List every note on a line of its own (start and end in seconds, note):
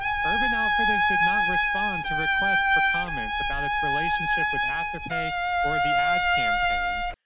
0.00 2.03 G#5
2.03 3.05 G5
3.07 5.09 G#5
5.09 7.12 F5